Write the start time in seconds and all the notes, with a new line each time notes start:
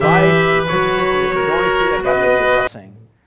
0.00 E3 G4 B4 E5
0.67 F#3 F#4 C#5
1.35 A#4
2.01 B3 B4 D#5